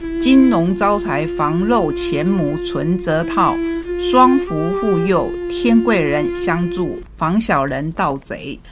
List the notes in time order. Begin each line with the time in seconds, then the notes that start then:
0.00 E4
0.65 F4
3.19 E4
3.84 F4
4.46 G4
5.11 F4